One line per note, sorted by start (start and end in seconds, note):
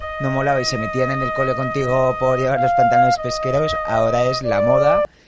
0.00 2.51 D#5
2.53 3.16 F5
3.16 4.42 D#5
4.43 5.05 D5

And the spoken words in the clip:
no molaba y se metían en el cole contigo por llevar los pantalones pesqueros, ahora es la moda